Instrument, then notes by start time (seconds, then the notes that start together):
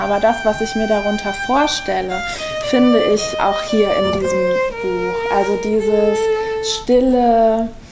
violin
0.00 G5
2.09 F5
2.37 D#5
2.62 D5
3.17 D#5
3.68 D5
4.21 C5
4.70 A#4
5.79 A4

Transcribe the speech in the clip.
aber das, was ich mir darunter vorstelle, finde ich auch hier in diesem Buch. Also dieses stille,